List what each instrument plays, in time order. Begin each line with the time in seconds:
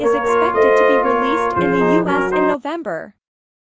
0.00 trombone A#3, tuba A#3, horn A#4, trumpet C#5
0.27 trombone F4
0.53 tuba A3, horn C5, trumpet D#5
1.03 tuba A#3, horn A#4, trumpet C#5
1.54 tuba F3, horn G#4, trumpet C5
1.79 trombone D#4
2.04 tuba F#3, trombone C#4, horn F#4, trumpet A#4
2.31 trombone D#4, trumpet C5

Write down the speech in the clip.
is expected to be released in the US in November.